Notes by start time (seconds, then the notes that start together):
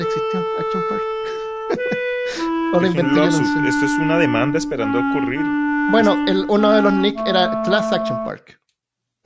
0.00 A4
1.76 B4
2.36 E4
2.98 D4
4.75 C#4
5.32 D4
6.53 C#4
7.13 A3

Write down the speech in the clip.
existió Action Park. o lo Es inventé yo, no lawsuit. sé. Esto es una demanda esperando ocurrir. Bueno, el, uno de los nick era Class Action Park.